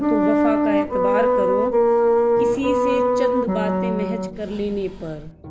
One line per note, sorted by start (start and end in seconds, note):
0.00 0.86 D4
0.89 1.71 B3
1.71 2.56 A#3
2.61 3.46 B3
3.46 4.31 F#3